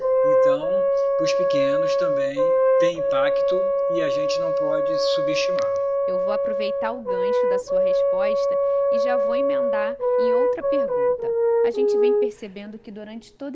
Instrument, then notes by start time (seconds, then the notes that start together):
horn
0.00 C5
0.60 C#5
2.35 C5
2.94 C#5
7.05 B4
7.67 C#5
9.99 B4
10.60 C#5
10.88 B4
11.19 A#4
11.74 G#4